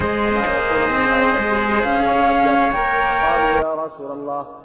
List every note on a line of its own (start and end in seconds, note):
0.00 0.44 G#3
0.00 2.72 G#4
0.00 2.04 C5
0.00 1.82 D#5
0.46 0.89 A#3
0.89 1.35 C4
1.38 1.84 G#3
1.83 2.71 C#4
1.83 2.71 F5
2.05 3.62 C#5
2.71 3.62 A#3
2.71 3.62 A#4
2.71 3.62 G5